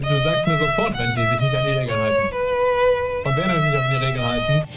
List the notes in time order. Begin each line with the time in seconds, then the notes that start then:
0.03 D#5
0.45 E5
0.93 F#5
1.16 E5
1.39 D#5
1.88 C#5
2.31 B4
3.24 E5
4.16 D#5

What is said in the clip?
du sagst mir sofort, wenn die sich nicht an die Regeln halten. Und wenn ihr euch nicht an die Regeln halten,